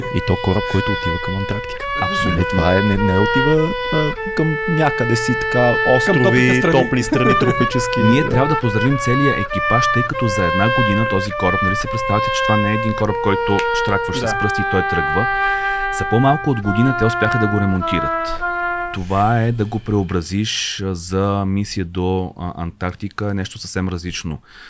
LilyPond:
\new Staff \with { instrumentName = "oboe" } { \time 4/4 \tempo 4 = 101 b'2. cis''4 | b'4 ais'4 b'4 a'4~ | a'1 | d''8 cis''8 b'4 a'8 b'8 cis''4 |
d''4 c''2 d''4 | c''2 ais'2 | g'1 | f'2 e'4 f'4 | }